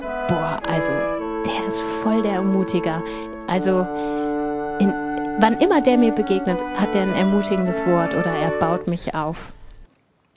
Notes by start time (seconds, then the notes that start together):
0.00 G#3 B3 B4 E5
0.60 E3 E4 G#4 D5
1.18 A3 A4 C#5
3.50 D3 D4 F#5
5.89 D4
6.19 C#4
6.47 B3 B4
6.79 A3
7.06 G3 E5
7.64 A3 C#4 A4
7.94 D5
8.25 D3 F#4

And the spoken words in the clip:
boah, also der ist voll der Ermutiger. Also in, wann immer der mir begegnet, hat er ein ermutigendes Wort oder er baut mich auf.